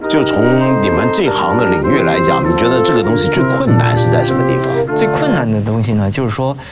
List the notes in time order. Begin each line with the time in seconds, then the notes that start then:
0.00 D#4 G4 A#4
0.31 D4
0.60 C4 A4 C5
1.23 G3 D4 G4 A#4
1.83 E3 C4 C5
2.42 F3 F4 A4
2.73 A3
3.03 D3 A#3 A#4
3.32 C3 C4 E4
3.65 A#2 D4 F4 A4
3.95 G4
4.26 C3 C4
4.55 E4
4.72 A#3
4.85 D3 A3 D4 F4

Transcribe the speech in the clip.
就从你们这行的领域来讲，你觉得这个东西最困难是在什么地方？最困难的东西呢，就是说